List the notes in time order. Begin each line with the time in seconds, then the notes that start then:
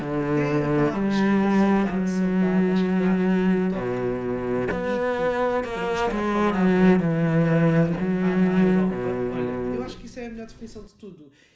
0.00 D3
0.92 G3
1.89 F#3
3.74 B2
4.71 B3
5.63 A#3
6.11 G#3
6.54 F#3
6.99 E3
7.99 F#3
8.90 B2